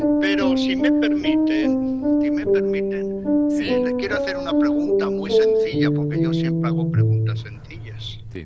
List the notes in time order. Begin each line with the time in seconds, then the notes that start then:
0.00 D4
0.39 C4
0.78 D4
1.23 D#4
1.62 C4
2.01 D4
2.45 G3
3.24 D4
3.67 B3
4.09 C#4
4.49 D4
4.86 G3
5.29 A3
5.72 D3
6.12 E3
6.94 A2